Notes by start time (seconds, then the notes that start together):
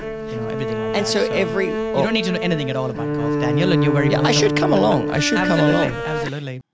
0.00 A3
2.94 D3
5.14 D4
5.89 A#3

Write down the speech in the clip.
you know, everything like And that. And so every- You don't need to know anything at all about golf, Daniel, and you're very Yeah, I should come along. I should come along. absolutely.